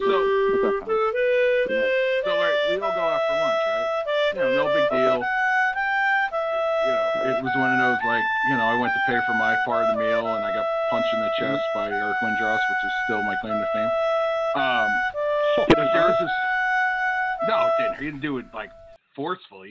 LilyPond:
\new Staff \with { instrumentName = "clarinet" } { \time 4/4 \tempo 4 = 107 g'4. a'8 b'4 c''4 | d''4 e''2~ e''16 d''8 c''16~ | c''16 d''8 e''8 fis''4 g''4 e''8.~ | e''4~ e''16 fis''4 a''4. g''16~ |
g''16 fis''4 e''8 d''8 e''4.~ e''16~ | e''4~ e''16 fis''2~ fis''8. | e''2 fis''4 d''4 | e''4 fis''2 e''4 | }